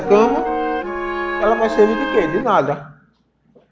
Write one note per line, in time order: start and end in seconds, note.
0.00 0.82 A#3
0.00 0.41 C#4
0.00 0.41 A#4
0.00 0.81 F#5
0.41 0.80 D#4
0.41 0.85 C5
0.80 2.44 G#3
0.80 1.61 F4
0.80 1.62 C#5
0.80 2.43 G#5
1.62 2.44 D#4
1.62 2.43 C5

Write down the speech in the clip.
cama ela vai servir de quê? De nada.